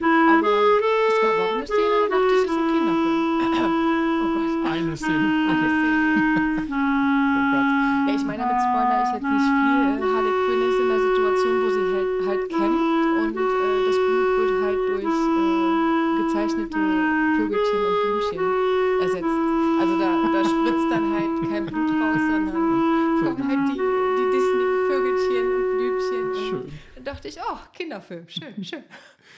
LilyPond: \new Staff \with { instrumentName = "clarinet" } { \time 4/4 \tempo 4 = 72 e'8 gis'8 a'4 gis'8 fis'8 e'4~ | e'2 dis'2 | cis'2 b4 cis'4 | fis'2. e'4 |
fis'2 e'2 | dis'4 gis'4 fis'4 e'4~ | e'2 dis'4 e'4 | cis'8 fis'2.~ fis'8 | }